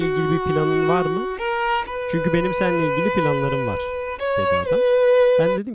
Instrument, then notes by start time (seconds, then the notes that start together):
violin
0.00 F#4
1.38 A#4
1.86 B4
4.19 C#5
4.65 B4